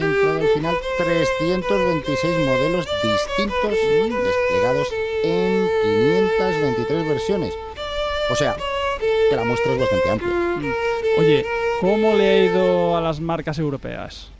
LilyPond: \new Staff \with { instrumentName = "violin" } { \time 4/4 \tempo 4 = 147 g'4 a'8 b'8 c''2 | b'4 c''2 d''4 | cis''8 b'8 a'4 b'2 | a'1~ |
a'2. d''4~ | d''4 cis''4 a'4 ais'4 | c''4 f'4 ais'4 a'4 | ais'4 a'2. | }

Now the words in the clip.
entrado al final 326 modelos distintos mm. desplegados en 523 versiones. O sea, que la muestra es bastante amplia. Mm. Oye, ¿cómo le ha ido a las marcas europeas?